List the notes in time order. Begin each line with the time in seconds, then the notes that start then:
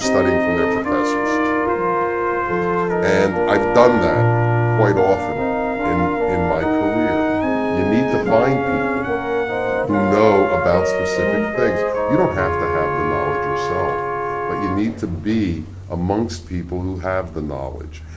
0.00 C4 D#4 G4 D#5
0.43 A4
0.83 D4 F4 A#4 D5
1.22 D#4
1.65 F4 C5
2.46 F3 A4
2.89 D#4 A#4
3.30 A#3 D4 F4
4.14 A#2
4.95 A#3 A#4 F5
5.37 C4 D#4
5.76 D4
5.83 F4
6.17 A#3 D4
6.60 D#4 F#5
7.41 C4 G#4 G#5
8.25 C#4 F5
8.63 C4
9.03 A#3 A#4 F#5
9.48 D#4 C5
9.88 F4 C#5 F5
10.28 G#3
10.70 F#3 A#4 D#5
11.13 C5
11.34 A#4
11.53 G#3 G#4 C5
11.93 D#4 C#5
12.34 C#3 F4 G#4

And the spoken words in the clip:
studying from their professors. And I've done that quite often in, in my career. You need to find people who know about specific things. You don't have to have the knowledge yourself, but you need to be amongst people who have the knowledge.